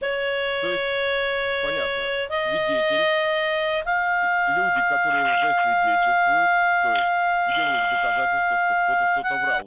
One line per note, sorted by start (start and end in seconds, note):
0.01 2.29 C#5
2.29 3.83 D#5
3.85 9.22 F5
9.22 9.61 F#5